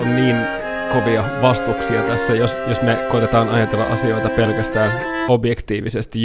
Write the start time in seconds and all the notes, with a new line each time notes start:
0.00 D#4 A#4 D#5 G5
0.31 C#4
0.60 C4 G#4 G#5
1.19 C#4 C#5 F5
1.49 C5
1.77 G4 A#4
2.10 F4
2.35 C4 G4 C5 E5
3.58 E4 G5
4.72 F4 A5
5.02 E4